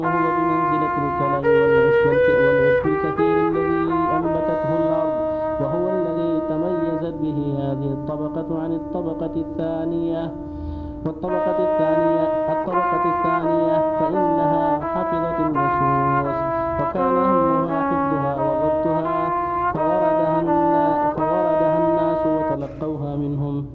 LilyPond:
\new Staff \with { instrumentName = "trombone" } { \time 4/4 \tempo 4 = 85 f'2 ais'4 b'4 | g'8 gis'8 g'8 f'8 dis'2~ | dis'2 d'2~ | d'1 |
dis'2 f'4 dis'4 | d'4 e'4 f'4 e'4 | c'4 cis'4 dis'4 f'4 | dis'4 d'4 dis'2 | }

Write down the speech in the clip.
هو بمنزلة الكلى والعشب, والعشب الكثير الذي أنبتته الأرض وهو الذي تميزت به هذه الطبقة عن الطبقة الثانية. والطبقة الثانية الطبقة الثانية فإنها حفظت النصوص وكان همها حفظها وضبطها فوردها فوردها الناس وتلقوها منهم